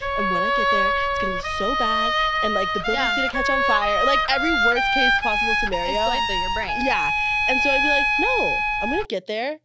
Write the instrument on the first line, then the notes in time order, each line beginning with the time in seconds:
oboe
0.00 C#5
1.43 D#5
2.83 F5
3.33 C#5
3.80 D#5
4.30 F5
4.75 G5
5.21 G#5
5.71 A#5
6.67 G#5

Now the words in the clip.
and when I get there, it's gonna be so bad, and like the building's Yeah. gonna catch on fire, like every worst case possible scenario. it's going through your brain. yeah, and so I'd be like, no, I'm gonna get there.